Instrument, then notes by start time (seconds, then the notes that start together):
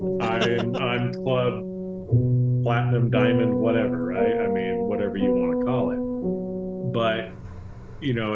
tuba
0.00 F#3
2.11 B2
3.12 B3
4.15 A#3
5.20 B3
6.22 F#3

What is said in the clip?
I'm I'm club platinum diamond whatever right? I mean whatever you want to call it. But you know